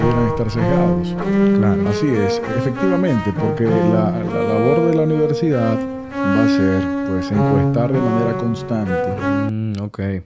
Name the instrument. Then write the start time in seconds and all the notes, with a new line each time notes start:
double bass
0.00 D#3
0.59 F3
1.23 G3
1.84 G#3
2.13 A#3
2.45 C4
2.75 C#4
3.05 D#4
3.36 D#3
3.68 F3
4.29 A#3
5.51 C4
6.11 C#4
7.35 C#3
7.95 F#3
8.86 B3
9.19 C#4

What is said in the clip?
pudieran estar sesgados. Claro. Así es, efectivamente, porque la, la labor de la universidad va a ser, pues, encuestar de manera constante Mm, ok.